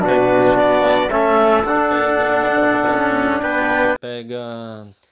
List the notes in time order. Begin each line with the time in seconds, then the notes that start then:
0.00 B2 D4 F#4 B4
0.54 B3 D5
1.10 A3 C#4 A4 E5
1.64 D4 F#5
2.87 C#4
3.41 B3 B4 G5